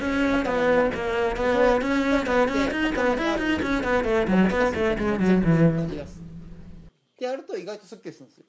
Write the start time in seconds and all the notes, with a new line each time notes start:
0.00 C#4
0.45 B3
0.94 A#3
1.36 B3
1.81 C#4
2.26 B3
2.48 C#4
2.71 D#4
2.95 B3
3.17 E4
3.38 D#4
3.62 C#4
3.83 B3
4.04 A3
4.27 F#3
4.50 B3
4.74 A3
4.98 G#3
5.19 F#3
5.43 E3